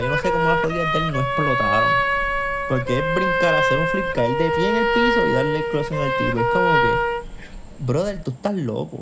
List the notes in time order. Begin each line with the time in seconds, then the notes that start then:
0.00 B4
0.22 A#4
0.68 D#5
1.12 C#5
2.85 C5
4.16 A#4
5.91 C5
6.36 A#4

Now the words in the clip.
Yo no sé cómo las rodillas de él no explotaron. Porque es brincar, hacer un flip, caer de pie en el piso y darle el al tipo. Es como que, brother, tú estás loco.